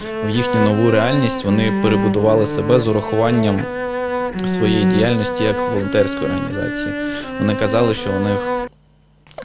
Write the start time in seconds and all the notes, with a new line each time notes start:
0.00 A3
0.35 B3
0.70 C4
1.46 G3
2.16 D3
2.86 A3
3.60 B3
4.33 F#3
5.06 B3
5.81 C#4
6.50 D4
7.22 C4
7.95 B3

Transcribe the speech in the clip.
в їхню нову реальність вони перебудували себе з урахуванням своєї діяльності як волонтерської організації. Вони казали, що у них